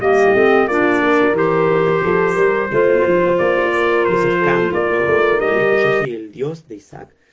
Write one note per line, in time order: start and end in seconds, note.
0.00 0.33 G3
0.00 0.34 A#3
0.00 0.69 G4
0.00 0.68 D#5
0.33 0.67 A3
0.33 0.68 C4
0.67 1.32 A#3
0.67 1.34 D4
0.67 1.03 F4
0.67 1.35 D5
1.03 2.03 A#4
1.32 1.99 E3
1.32 2.69 G4
1.32 3.38 C5
2.03 2.36 F3
2.03 2.34 A4
2.34 2.70 G3
2.34 2.68 A#4
2.71 3.05 A3
2.71 5.39 F4
2.71 3.73 C5
3.05 3.39 F3
3.38 4.06 A#3
3.38 4.04 D5
3.74 4.38 A#4
4.04 4.72 F3
4.04 4.72 C5
4.38 4.72 A4
4.72 5.05 A#3
4.72 6.05 A#4
4.72 5.40 D5
5.07 5.40 A3
5.39 6.05 G3
5.39 6.05 G4
5.39 6.05 D#5